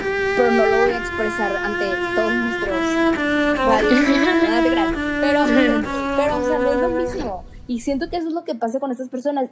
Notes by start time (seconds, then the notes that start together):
0.00 G4
0.90 F4
2.69 E4
3.16 D4
3.56 C4
3.82 D4
4.04 E4
4.94 D4
5.84 C#4
6.29 B3